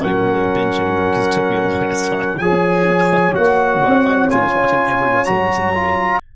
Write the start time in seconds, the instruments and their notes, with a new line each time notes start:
0.00 tuba F#3, trombone C#4, horn A#4, trumpet F#5
2.38 tuba F3, trombone G#4, horn C#5, trumpet G#5
3.33 tuba A#3, trombone F#4, trumpet F#5
3.86 tuba C4
4.30 tuba C#4, trombone F4, trumpet G#5
5.25 tuba F#3, trombone F#4, trumpet A#5
5.74 trombone F4